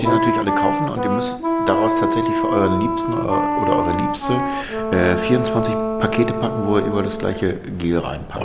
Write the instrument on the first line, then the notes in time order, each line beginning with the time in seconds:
saxophone
0.03 E4
0.44 D4
0.93 B3
1.40 E4
3.26 D4
4.17 C#4
4.64 A3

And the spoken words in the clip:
die natürlich alle kaufen und ihr müsst daraus tatsächlich für euren Liebsten oder oder eure Liebste äh, 24 Pakete packen, wo ihr über das gleiche Gel reinpackt.